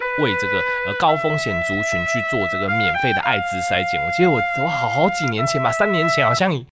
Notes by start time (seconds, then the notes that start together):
0.00 B4
1.07 E5
2.68 F5
2.94 G5
3.22 F5
5.37 E5